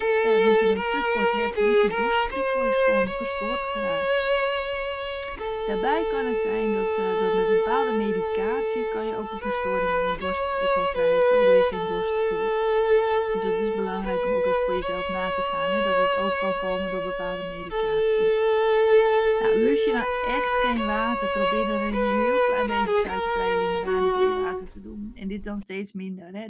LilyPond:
\new Staff \with { instrumentName = "violin" } { \time 4/4 \tempo 4 = 78 a'4 ais'4 gis'8 ais'8 c''4 | cis''2. a'4~ | a'1~ | a'16 b'4 cis''4 b'4 a'8.~ |
a'2~ a'16 b'4 cis''8.~ | cis''2. a'4~ | a'2 b'4 cis''4~ | cis''8 b'4 ais'16 gis'16 ais'4 fis'4 | }